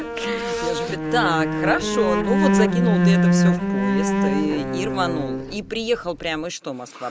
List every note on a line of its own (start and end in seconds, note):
0.00 0.88 A#3
0.88 1.79 D#3
1.80 2.24 G#3
2.24 2.69 G3
2.69 3.58 F3
3.58 4.49 G3
4.55 5.46 C3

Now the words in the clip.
Я же Так, хорошо. Ну вот закинул ты это все в поезд и, и рванул. И приехал прямо и что, Москва?